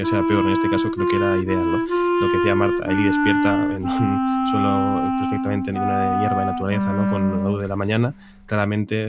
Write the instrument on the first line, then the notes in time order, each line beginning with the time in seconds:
clarinet
0.00 E4
0.95 F4
1.45 E4
1.87 F4
2.83 D4
3.80 C4
5.71 B3
6.65 G3